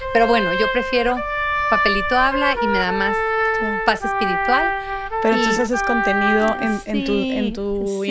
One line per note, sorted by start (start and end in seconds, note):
0.00 1.14 C5
1.16 2.30 D5
2.30 2.55 C5
2.55 2.84 A#4
2.86 4.00 A4
4.00 5.10 G4
5.10 5.67 A4
5.72 6.86 G4